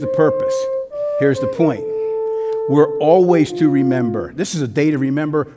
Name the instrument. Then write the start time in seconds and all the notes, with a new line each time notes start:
horn
0.00 C5
0.90 D5
1.33 C5
1.55 A#4
1.74 A4
3.25 G4
3.46 F4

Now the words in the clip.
the purpose. Here's the point. We're always to remember. This is a day to remember